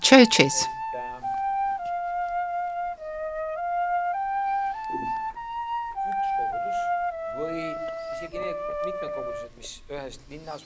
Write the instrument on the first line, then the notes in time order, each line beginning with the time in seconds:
flute
0.00 A5
1.21 G5
1.77 F5
2.97 D#5
3.56 F5
4.13 G5
4.72 A5
5.34 A#5
5.94 G5
6.52 F5
7.11 E5
8.32 D5